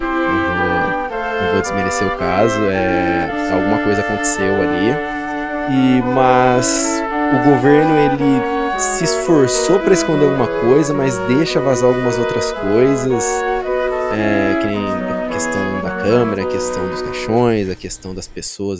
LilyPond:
<<
  \new Staff \with { instrumentName = "flute" } { \time 4/4 \tempo 4 = 110 c''4 g''4 f''2 | e''4 g''4 f''2 | fis''1 | e''4 fis''4 g''4 fis''4~ |
fis''8 e''8 dis''4 e''8 dis''8 cis''4~ | cis''4 dis''2 e''4 | fis''4 dis''4 e''4 dis''4 | cis''2 b'2 | }
  \new Staff \with { instrumentName = "oboe" } { \time 4/4 g'2 c''4 d''4 | c''4 a'2.~ | a'2. b'4~ | b'8 a'4. b'4 cis''4~ |
cis''4 b'2. | ais'4 b'2. | cis''4 b'8 a'8 gis'4 dis'4 | gis'4 fis'8 e'8 dis'2 | }
  \new Staff \with { instrumentName = "viola" } { \time 4/4 e'4 d'4 a'4 g'4~ | g'4 e'4 d'2~ | d'1 | e'4 d'2 cis'4 |
fis'2 e'8 fis'8 gis'4 | fis'2. gis'4 | fis'2 e'4 b4~ | b4 ais4 fis2 | }
  \new Staff \with { instrumentName = "bassoon" } { \time 4/4 c'4 b4 a4 b4 | c'4 cis'4 d'2 | d2 d'8 cis'8 b4 | cis'4 d'4 b4 ais4 |
gis8 ais8 b8 ais8 gis8 fis8 e4 | fis4 b4 ais4 gis4 | ais4 b4 cis'4 gis8 fis8 | e4 fis4 b,2 | }
>>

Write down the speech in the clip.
não vou. Não vou desmerecer o caso. É, alguma coisa aconteceu ali. E mas o governo ele se esforçou para esconder alguma coisa, mas deixa vazar algumas outras coisas, é, que nem a questão da câmera, a questão dos caixões, a questão das pessoas